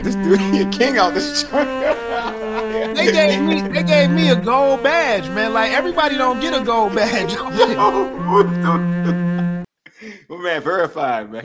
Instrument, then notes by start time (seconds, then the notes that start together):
cello
0.01 G3
0.74 D4
1.49 C4
1.87 A#3
2.22 A3
2.96 G3
3.71 F3
4.43 A#3
5.16 C4
5.94 D4
6.30 C4
6.65 A#3
7.39 C4
8.17 F3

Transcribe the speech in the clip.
This dude, he a king out this joint. they gave me they gave me a gold badge, man. Like everybody don't get a gold badge. My man verified, man.